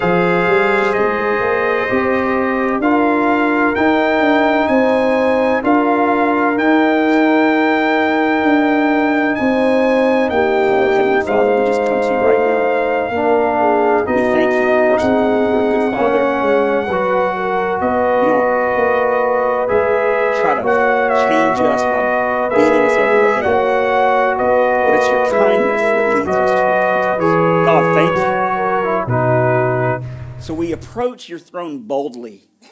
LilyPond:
<<
  \new Staff \with { instrumentName = "trumpet" } { \time 4/4 \tempo 4 = 64 f''4 dis''2 f''4 | g''4 gis''4 f''4 g''4~ | g''2 gis''4 g''4 | f''2. dis''4 |
fis''2. dis''4~ | dis''4 e''4 fis''8 e''8 dis''4 | e''4 fis''4 dis''4 e''4 | dis''4 cis''2 b'4 | }
  \new Staff \with { instrumentName = "horn" } { \time 4/4 c''2. ais'4~ | ais'4 c''4 ais'2~ | ais'2 c''4 g'4 | c''2 ais'8 gis'8 fis'4 |
gis'4 cis''4 b'8 ais'8 b'4~ | b'2 cis''4 b'4~ | b'4 cis''4 b'4. ais'8 | b'2~ b'8 ais'8 fis'4 | }
  \new Staff \with { instrumentName = "trombone" } { \time 4/4 gis'2 g'4 f'4 | dis'2 f'4 dis'4~ | dis'1~ | dis'2 d'4 dis'4~ |
dis'4 cis'4 fis'2~ | fis'4 gis'4 fis'2 | gis'4 fis'2 e'4 | fis'4 gis'4 fis'8. e'16 dis'4 | }
  \new Staff \with { instrumentName = "tuba" } { \time 4/4 f8 g8 gis8 ais8 c'4 d'4 | dis'8 d'8 c'4 d'4 dis'4~ | dis'4 d'4 c'4 ais4 | gis4 a4 ais4 b4 |
c'4 ais8 gis8 fis4 b4 | ais4 gis4 ais4 b4 | ais8 gis8 ais4 b8 ais8 gis4 | fis4 e4 fis4 b,4 | }
>>